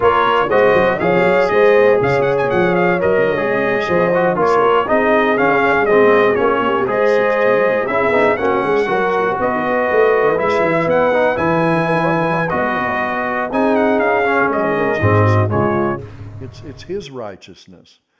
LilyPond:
<<
  \new Staff \with { instrumentName = "trumpet" } { \time 4/4 \tempo 4 = 120 cis''4 dis''4 f''4 dis''4 | f''8 fis''16 gis''16 fis''8 f''8 dis''2~ | dis''8. cis''4 dis''4 f''4 dis''16~ | dis''8. cis''4 dis''2 e''16~ |
e''8. fis''2 dis''4~ dis''16~ | dis''8. e''4 fis''4 gis''4~ gis''16~ | gis''4 dis''2 gis''8 fis''8 | f''4 dis''2 cis''4 | }
  \new Staff \with { instrumentName = "horn" } { \time 4/4 ais'4 c''4 cis''4 c''4 | cis''2.~ cis''8. c''16~ | c''8. ais'4 gis'2~ gis'16~ | gis'4~ gis'16 g'8 c''2 gis'16~ |
gis'8. fis'8 gis'8 ais'4 b'4~ b'16~ | b'1~ | b'2. gis'4~ | gis'4. ais'8 gis'8 fis'8 f'4 | }
  \new Staff \with { instrumentName = "trombone" } { \time 4/4 f'4 fis'4 gis'2~ | gis'2 ais'8. gis'4~ gis'16~ | gis'16 fis'8 f'4 dis'4 cis'4 c'16~ | c'8. cis'4 gis'2 e'16~ |
e'16 dis'8 cis'4 fis'2~ fis'16~ | fis'8. e'4. dis'8 e'4~ e'16~ | e'4 fis'2 dis'4~ | dis'8 cis'4. c'4 gis4 | }
  \new Staff \with { instrumentName = "tuba" } { \time 4/4 ais4 gis8 fis8 f8 fis8 gis4 | cis4 f4 fis8. gis4 f16~ | f8. ais4 c'4 cis'4 gis16~ | gis8. ais4 gis2 cis'16~ |
cis'16 b8 ais8 gis8 fis4 b4 a16~ | a8. gis8 e8 b4 e4~ e16~ | e4 b2 c'4 | cis'4 gis4 gis,4 cis4 | }
>>